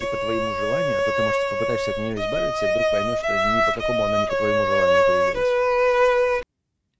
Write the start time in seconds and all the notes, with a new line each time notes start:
0.00 C#5
2.16 D#5
3.22 E5
3.79 D#5
4.29 C#5
5.34 B4